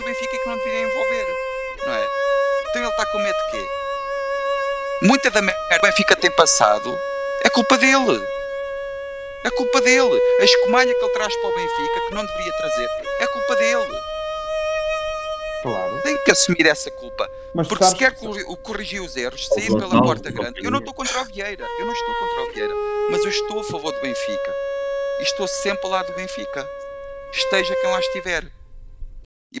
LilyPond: \new Staff \with { instrumentName = "violin" } { \time 4/4 \tempo 4 = 68 c''2 cis''4 dis''4 | cis''2 dis''4 cis''4~ | cis''2~ cis''8. b'4~ b'16~ | b'8. ais'4 dis''4 cis''4 dis''16~ |
dis''4.~ dis''16 cis''4 c''4~ c''16~ | c''1~ | c''8 ais'4 gis'4. cis''4~ | cis''2. c''4 | }